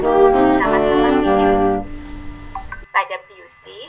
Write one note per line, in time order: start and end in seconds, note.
0.00 0.30 D#3
0.00 0.61 A#3
0.00 0.63 G4
0.00 0.33 G4
0.31 0.61 C3
0.31 0.62 D#4
0.61 1.22 D3
0.61 0.91 A3
0.61 1.83 D4
0.61 1.22 F#4
0.94 1.07 A#3
1.07 1.22 C4
1.22 1.84 G2
1.22 1.83 A#3
1.22 1.83 G4